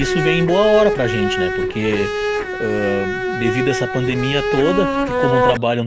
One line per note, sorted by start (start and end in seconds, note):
0.00 0.48 F#4
0.49 0.96 G#4
0.96 1.69 F#4
1.71 1.80 G#4
1.80 1.92 A4
1.93 2.42 G#4
2.42 4.12 F#4
4.12 4.60 G#4
4.61 5.07 C#4
5.07 5.56 B3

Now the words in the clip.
isso vem em boa hora para a gente, né, porque Uh, devido a essa pandemia toda, e como trabalham